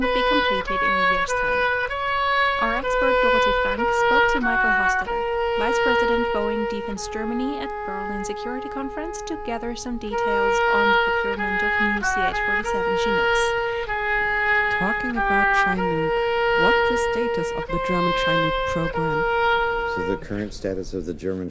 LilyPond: \new Staff \with { instrumentName = "oboe" } { \time 4/4 \tempo 4 = 95 b'4 cis''4 b'4 cis''4~ | cis''8 b'4. ais'4 fis'4 | ais'2. gis'4~ | gis'1 |
ais'2 gis'4 fis'8 gis'8 | ais'2 gis'2 | g'4 ais'2. | c''2 ais'2 | }